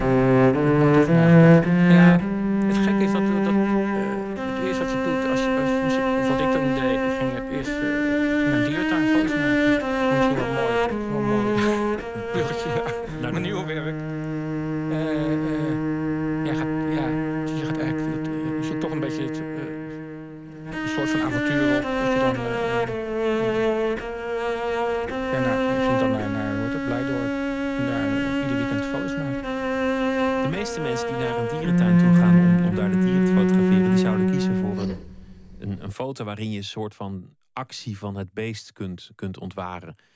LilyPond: \new Staff \with { instrumentName = "cello" } { \time 4/4 \tempo 4 = 55 c8 d8 e8 f8 g2 | c'2. d'4 | dis'8 d'8 c'8 ais8 gis4 ais4 | dis1~ |
dis2. dis'8 d'8 | c'8 ais8 a4 ais4 c'4 | cis'2. c'4 | ais4 f4 fis2 | }